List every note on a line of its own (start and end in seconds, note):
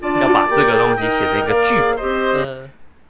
0.00 0.49 D4
0.00 0.49 F4
0.00 0.96 D5
0.00 0.50 A5
0.49 0.98 A#3
0.49 0.71 G4
0.49 1.48 G5
0.71 0.95 G#4
0.96 1.49 D#4
0.96 1.71 A#4
0.96 1.45 D#5
1.45 1.99 A#3
1.45 1.95 D5
1.45 1.97 F5
1.71 1.96 G#4
1.96 2.45 C4
1.96 2.45 G4
1.96 2.45 C5
1.96 2.45 D#5